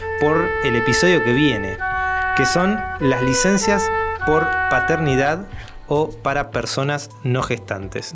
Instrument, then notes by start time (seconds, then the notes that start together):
oboe
0.00 A4
1.78 F#4
3.00 B4
3.61 A4
4.19 F#4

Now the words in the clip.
por el episodio que viene, que son las licencias por paternidad o para personas no gestantes.